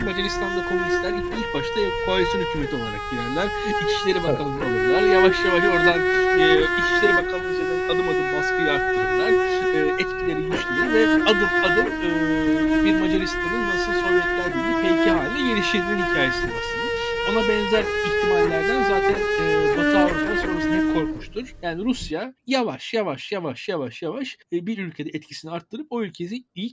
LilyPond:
\new Staff \with { instrumentName = "cello" } { \time 4/4 \tempo 4 = 91 f'2 ais'2 | gis'2. fis'4 | f'4 fis'4 f'4 fis'4~ | fis'1 |
f'8 dis'8 f'4 dis'2 | f'2 e'4 f'4~ | f'4 ais'2 gis'4 | g'4 gis'4 d'8 dis'16 f'16 dis'4 | }